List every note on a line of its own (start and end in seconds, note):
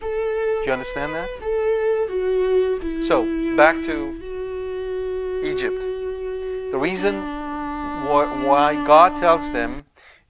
0.01 0.69 A4
0.69 1.39 B4
1.41 2.08 A4
2.08 2.78 F#4
2.82 4.20 E4
4.20 6.97 F#4
6.97 9.76 D4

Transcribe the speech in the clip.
Do you understand that? So, back to Egypt. The reason why God tells them